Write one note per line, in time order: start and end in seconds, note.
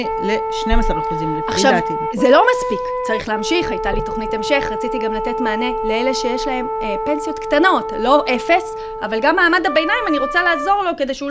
0.00 2.14 A4
2.15 3.22 B4
3.24 9.64 A4
9.64 10.71 D5